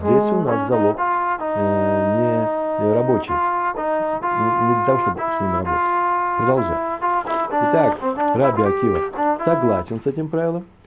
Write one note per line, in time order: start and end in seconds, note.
0.00 0.47 G#3
0.49 0.71 C#4
0.71 0.94 D#4
0.97 1.39 F4
1.39 3.27 D#4
3.27 3.74 F4
3.76 4.22 D#4
4.22 5.16 F4
5.17 5.64 E4
5.65 6.56 F4
6.56 7.01 E4
7.01 7.24 F4
7.26 7.50 E4
7.50 7.97 D4
8.00 8.15 C4
8.15 8.39 D4
8.42 8.54 E4
8.55 8.64 F4
8.64 9.11 G4
9.16 9.39 D4
9.39 9.85 E4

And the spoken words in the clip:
Здесь у нас залог э, не рабочий, не для того, чтобы с ним работать. Продолжаем. Итак, Раби Акива– согласен с этим правилом,